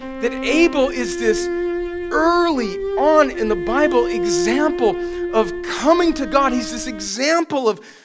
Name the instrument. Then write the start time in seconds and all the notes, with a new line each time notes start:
viola
0.00 C4
0.83 F4
2.53 G4
3.33 F4
5.83 D#4